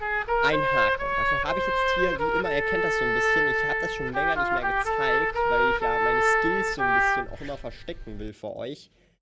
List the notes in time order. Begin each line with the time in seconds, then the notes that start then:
0.00 G#4
0.27 A#4
0.51 C5
0.98 C#5
1.46 C5
2.19 A#4
2.43 A4
4.13 G4
4.35 F4
4.62 G4
4.84 A4
5.34 A#4
5.80 A4
6.77 G4